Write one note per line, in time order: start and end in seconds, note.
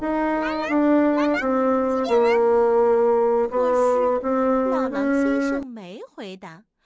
0.00 0.68 D#4
0.68 1.39 D4
1.40 2.08 C4
2.08 3.49 A#3
3.50 4.20 B3
4.22 4.90 C4
4.90 5.61 C#4